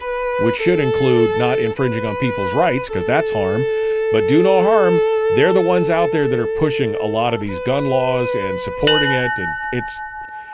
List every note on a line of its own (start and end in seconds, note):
0.00 0.58 B4
0.58 1.76 A4
1.76 2.88 B4
2.88 7.44 A4
7.47 9.23 B4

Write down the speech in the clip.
which should include not infringing on people's rights, because that's harm, but do no harm. They're the ones out there that are pushing a lot of these gun laws and supporting it. And it's,